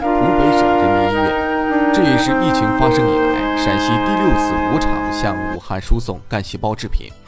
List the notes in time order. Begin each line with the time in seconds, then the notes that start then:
0.00 D4 F4 A#4 F5
1.11 D#4 G5
1.69 D4
2.25 C4 C5
2.80 A#3
3.37 G#3 G#5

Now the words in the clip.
湖北省人民医院。这也是疫情发生以来陕西第六次无偿向武汉输送干细胞制品